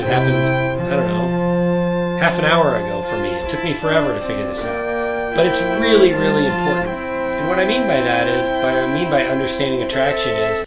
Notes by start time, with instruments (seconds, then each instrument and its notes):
0.00 double bass C3, cello E4, horn C5, violin G5
0.77 double bass F3, cello F4, violin A5
3.03 double bass F4
3.45 double bass E4
3.82 double bass D4, horn D5
4.19 double bass C4
4.60 double bass A#3, violin G5
5.32 cello E4, horn C5
5.75 double bass A3
6.09 double bass G3, cello F4, violin A5
6.47 double bass F3
6.85 double bass C4, cello E4, violin G5
9.90 cello A4, violin E5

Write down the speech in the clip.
It happened, I don't know, half an hour ago for me. It took me forever to figure this out, but it's really, really important. And what I mean by that is, by what I mean by understanding attraction is,